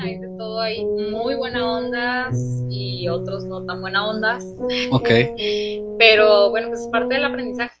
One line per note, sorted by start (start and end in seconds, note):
0.00 0.76 F#3
0.76 1.13 G#3
1.13 1.52 A#3
1.52 2.29 B3
2.29 3.03 B2
3.03 4.57 F#3
4.59 4.98 B3
5.01 5.38 A#3
5.38 6.15 G#3
6.16 6.92 A#3
6.92 7.68 B3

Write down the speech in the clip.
Hay de todo. Hay muy buena ondas y otros no tan buena ondas. Ok, Pero bueno, pues es parte del aprendizaje.